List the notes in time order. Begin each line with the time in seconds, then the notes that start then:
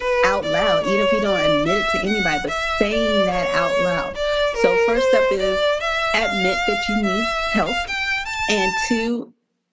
0.00 B4
0.42 D5
0.84 C#5
1.24 D5
1.65 E5
2.05 F#5
2.48 E5
2.91 D5
3.31 C#5
4.15 D5
4.54 A#4
4.95 C5
5.39 D5
5.80 E5
6.20 F5
7.03 E5
7.66 F5
7.87 G5
8.25 A5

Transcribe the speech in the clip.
out loud even if you don't admit it to anybody but saying that out loud. So first step is admit that you need help and two